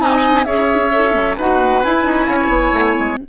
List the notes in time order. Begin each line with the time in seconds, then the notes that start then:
0.00 C4 D#4 D#5 G#5
0.44 C#4 G#4 C#5 E5
0.92 A4
1.37 D#4 F#4 B4 F#5
1.82 E4 G#5
2.04 D#4
2.28 C#4 C#5
2.48 B3
2.72 A3
2.98 G#3